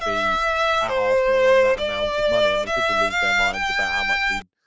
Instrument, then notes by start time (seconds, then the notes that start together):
violin
0.00 E5
0.88 C5
1.77 D5
2.66 E5
3.10 F5
3.53 G5